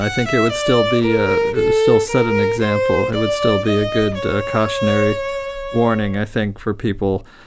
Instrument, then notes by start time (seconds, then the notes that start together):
violin
0.00 F#5
0.25 E5
0.49 D5
1.02 A#4
1.55 A4
2.07 A#4
2.60 C5
3.13 D5
3.64 D#5
4.14 C#5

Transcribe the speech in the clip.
I think it would still be uh, it would still set an example. It would still be a good uh, cautionary warning. I think for people